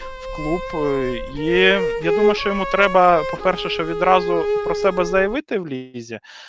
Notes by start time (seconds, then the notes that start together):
0.00 C5
1.36 A#4
2.02 G#4
2.36 C#5
3.04 C5
3.38 G#4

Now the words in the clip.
в клуб, е, і я думаю, що йому треба, по-перше, що відразу про себе заявити в лізі.